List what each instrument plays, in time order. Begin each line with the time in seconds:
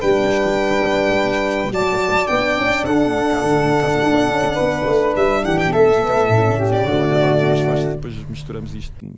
0.00 tuba G3, horn D4, flute B4, violin G5
1.70 tuba F#3, horn F#4, flute D5, violin A5
2.27 tuba B3, horn D4, violin G5
2.57 tuba C#4
2.85 tuba D4, flute A4, violin F#5
3.42 tuba D3
4.03 tuba D4
4.30 tuba C#4
4.54 tuba B3, flute B4
4.85 tuba A3
5.16 tuba G3, violin E5
5.44 tuba E3, flute G4, violin F#5
5.58 violin G5
5.71 tuba A3, flute A4, violin E5
6.01 horn B3
6.28 tuba A2, horn C#4
6.58 flute G4
6.71 violin D5
6.85 tuba D3, horn A3, flute F#4